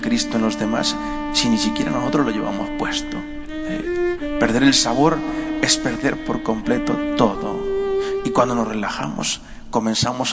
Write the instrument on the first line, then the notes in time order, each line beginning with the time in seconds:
viola
0.00 D4
3.48 D#4
3.84 F4
4.19 D4
4.55 D#4
6.63 D4
7.34 G4